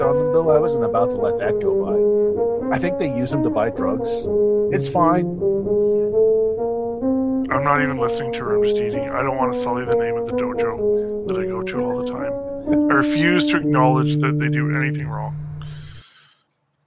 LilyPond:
\new Staff \with { instrumentName = "tuba" } { \time 4/4 \tempo 4 = 128 b4 ais4 b8 ais8 gis8 g8 | gis4 ais8 c'8 cis'4 dis'8 cis'8 | c'8 ais8 gis4 cis8 dis8 f8 g8 | gis4 a4 ais4 c'4 |
cis'8 c'8 ais4 gis4 cis'4 | b4 ais4 b8 ais8 gis4 | fis4 b4 cis'4 d'4~ | d'4 d2. | }